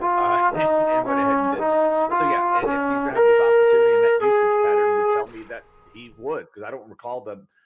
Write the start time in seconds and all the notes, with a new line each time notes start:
0.00 F4
0.54 D#4
1.05 C#4
1.57 D#4
2.10 F4
2.65 C#4
3.15 A#4
4.20 G#4